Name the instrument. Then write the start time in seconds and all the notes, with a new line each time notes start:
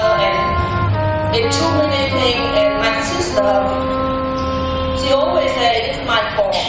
trombone
0.01 F4
0.92 D#4
1.41 C#4
2.09 C4
2.35 C#4
3.30 C4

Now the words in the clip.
and it's too many things. And my sister, she always say it's my fault,